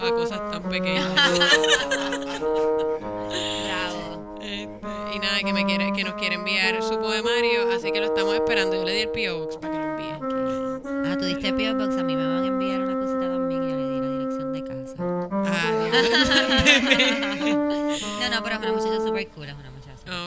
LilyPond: \new Staff \with { instrumentName = "bassoon" } { \time 4/4 \tempo 4 = 100 ais8 gis8 fis4 f8 dis8 cis4 | dis4 gis,2. | gis4 g4 gis4 a4 | ais4 dis2. |
dis'4 c'4 cis'4 c'4~ | c'1~ | c'4 f8 g8 a8 ais8 c'4 | cis'4 d'4 gis4 a4 | }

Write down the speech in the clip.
a cosas tan pequeñas. Bravo. Este, y nada, que me quiere, que nos quiere enviar su poemario, así que lo estamos esperando. Yo le di el P.O. Box para que lo envíe. Ah, tú diste P.O. Box. A mí me van a enviar una cosita también y yo le di la dirección de casa. Ah, Dios. No, no, pero es una muchacha súper cool. Es una muchacha.